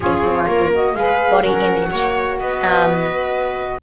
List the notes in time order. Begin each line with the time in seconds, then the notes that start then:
0.00 C#4 F4 G#4 C#5
0.22 C4
0.47 A#3 A#4
0.72 F#4 D#5
0.94 G#3 G#4 B4 F5
1.41 F#3 C#4 A#4 F#5
1.88 A#3 F#4 C#5
2.38 B3 B4 D#5